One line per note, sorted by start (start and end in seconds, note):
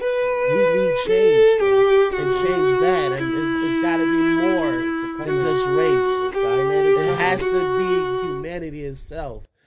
0.00 1.05 B4
1.07 1.59 A4
1.59 2.12 G4
2.12 3.17 F#4
3.19 5.26 E4
5.26 6.31 F#4
6.33 7.39 G4
7.40 8.45 F#4